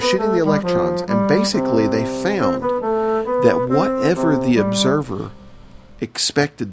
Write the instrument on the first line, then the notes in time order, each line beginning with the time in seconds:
bassoon
0.00 B3
0.17 A3
0.45 G3
0.62 F3
1.07 G3
1.51 C3
2.38 C4
2.61 B3
2.80 A3
3.24 B3
3.68 C4
4.14 C3
4.54 G3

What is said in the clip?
shooting the electrons and basically they found that whatever the observer expected